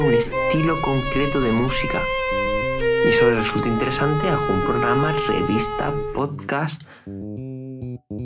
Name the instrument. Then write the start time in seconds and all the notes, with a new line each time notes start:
viola
0.00 A#4
0.31 C5
0.58 C#5
1.68 C5
2.80 A#4
3.35 G#4